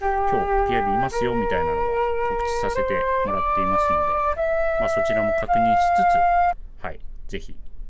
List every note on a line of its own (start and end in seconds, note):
0.00 1.09 G4
1.11 2.75 A#4
2.75 3.26 C5
3.26 4.35 D5
4.35 5.44 E5
5.47 6.53 F5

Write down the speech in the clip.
今日 PIB いますよみたいなのは告知させてもらっていますので、まあそちらも確認しつつ、はい、ぜひ